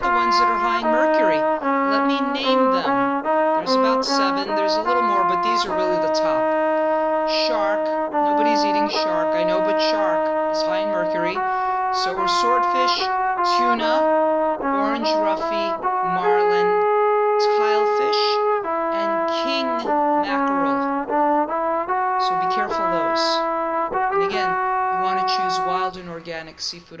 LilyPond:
\new Staff \with { instrumentName = "trombone" } { \time 4/4 \tempo 4 = 74 f'4 dis'4 cis'4 c'8 cis'8 | dis'8 c'8 cis'8 dis'8 f'4 dis'4~ | dis'2 d'4 dis'4~ | dis'2 fis'4 f'4 |
fis'8 f'8 dis'4 cis'8 dis'8 e'8 fis'8 | gis'2. e'4~ | e'8 d'8 cis'4 d'8 e'8 fis'4 | e'4. fis'16 g'16 fis'2 | }